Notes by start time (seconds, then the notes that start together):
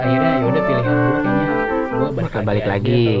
0.00 C4 G4 E5
0.40 F#3 A4 D5
0.62 A3
0.82 D3 D4 F#4 C5
1.23 G3 G4 B4
1.46 A3
1.65 C4 E4 A4
1.87 A3 C4 B4
1.99 C5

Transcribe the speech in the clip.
akhirnya ya udah pilihan gue kayaknya gue balik Bakal balik lagi,